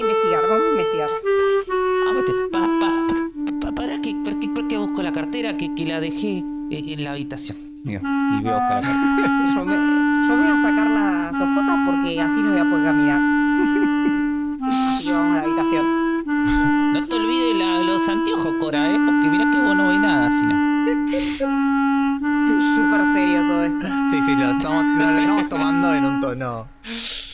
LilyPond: \new Staff \with { instrumentName = "clarinet" } { \time 4/4 \tempo 4 = 73 a'4. g'8 fis'4 e'4 | d'1~ | d'4.~ d'16 cis'8 b8 cis'4 d'16~ | d'4.~ d'16 cis'4 d'4~ d'16~ |
d'4.~ d'16 c'8 d'8 e'4 d'16~ | d'8. e'2 d'4~ d'16~ | d'2 cis'4 d'4~ | d'4 cis'4 d'4 cis'4 | }